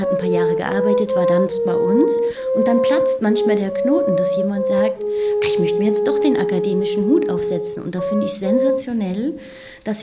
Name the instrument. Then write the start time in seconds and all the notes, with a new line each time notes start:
horn
0.00 C#5
0.19 A4
0.65 B4
1.06 C5
1.48 A#4
2.35 C5
3.20 G#4
3.65 C#5
4.53 C5
4.96 G#4
7.95 C#5
8.42 C5